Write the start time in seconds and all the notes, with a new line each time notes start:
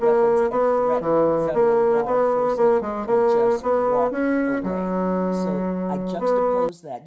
0.00 A#3
0.50 B3
1.00 E3
1.53 A#3
2.05 B3
2.56 A#3
2.80 G#3
3.06 A#3
3.62 B3
4.11 C#4
4.63 F#3
6.18 B3